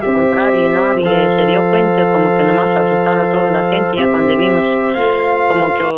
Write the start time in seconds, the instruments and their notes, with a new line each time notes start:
0.00 tuba C4, trombone G4, horn C5, trumpet E5
1.00 tuba F3, trombone A4, trumpet F5
3.96 tuba C4, trombone G4, trumpet E5
4.94 tuba A3, trombone F4, trumpet F5